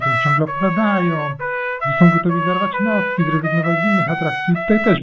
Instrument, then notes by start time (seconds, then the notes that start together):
trumpet
0.00 E5
0.46 C#5
1.39 B4
1.80 E5
2.28 C#5
2.72 B4
3.18 C#5
3.43 D#5
3.63 E5
4.07 F#5
4.54 E5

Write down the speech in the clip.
tym ciągle opowiadają, że są gotowi zarwać nocki, zrezygnować z innych atrakcji. Tutaj też